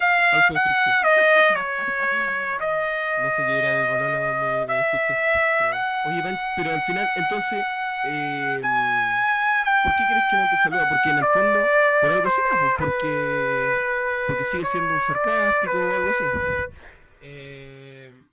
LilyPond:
\new Staff \with { instrumentName = "trumpet" } { \time 4/4 \tempo 4 = 115 f''4 fis''4 dis''4 cis''4~ | cis''4 dis''2.~ | dis''4 e''2 fis''4~ | fis''1~ |
fis''8 gis''2 g''4.~ | g''8 fis''4 d''2 c''8~ | c''8 b'2.~ b'8 | cis''4 d''4 b'2 | }